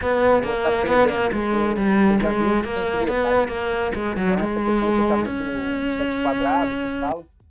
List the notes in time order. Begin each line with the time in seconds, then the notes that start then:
0.01 B3
0.43 A#3
0.86 B3
1.08 A#3
1.32 G#3
1.76 G3
2.21 G#3
2.64 A#3
3.07 B3
3.48 A#3
3.94 G#3
4.16 F#3
4.39 G#3
5.25 C#4